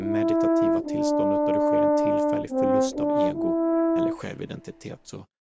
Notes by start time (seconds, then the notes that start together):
0.00 E4
0.84 D4
2.48 C4
2.95 D4
3.33 E4